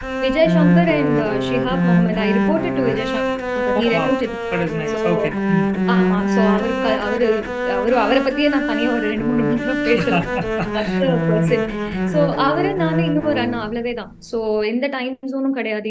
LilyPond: \new Staff \with { instrumentName = "cello" } { \time 4/4 \tempo 4 = 141 c'4 f4 d4 c4 | f4 g4 c4 c'4 | b4 c'4 ais4 a4~ | a8 g4 fis4 g4 c'8~ |
c'8 b8 a8 b4 cis'4 d'8~ | d'4. d4 d'4 cis'8 | b8 a8 gis8 fis8 e4 a8 gis8 | fis8 e8 d4 e4 a,4 | }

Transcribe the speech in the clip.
இருந்தீங்க Vijay Shankar and Shihab Mohammed I reported to Vijay Shankar oh he wow recruited that is nice so okay hmm ஆமா. So அவருக்கு அவரு அவரு அவரை பத்தியே நான் தனியா ஒரு ரெண்டு மூணு மணி நேரம் ம் பர்சன் சோ அவரு நானும் இன்னும் ஒரு அண்ணா. அவ்வளவே தான். சோ எந்த டைம் ஜோனும் கிடையாது.